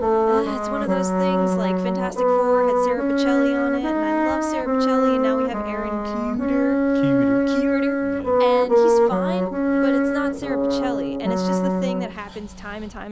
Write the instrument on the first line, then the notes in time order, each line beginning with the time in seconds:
bassoon
0.00 A3
0.45 G#3
0.86 F#3
2.15 B3
2.96 C#4
3.82 D#4
4.64 C4
5.52 G#3
6.37 C#4
8.23 B3
8.68 A#3
9.10 F#3
9.50 C#4
10.40 C#3
11.24 F#3